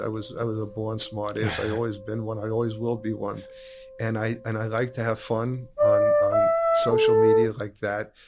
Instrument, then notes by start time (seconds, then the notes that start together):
horn
0.00 C5
5.77 D5
6.31 E5
6.89 A4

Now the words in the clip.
I was I was a born smart ass. I always been one. I always will be one. And I and I like to have fun on on social media like that.